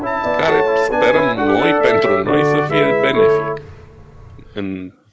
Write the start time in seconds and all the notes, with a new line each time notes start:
0.00 C#4 E4 E5 A5
0.23 B3 D5
0.46 A3 F#4 C#5
0.67 E4
0.90 B3 D4 B4 G#5
1.13 C#4 E4
1.34 D4 F#4 A4 F#5
1.47 G4
1.58 A4 D5
1.78 A3 E5
2.00 G4 C#5
2.25 D3 F#4 A4 D5
2.68 G#3 E4 B4 E5
3.12 A3 A4 C#5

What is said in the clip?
care sperăm noi, pentru noi, să fie benefic în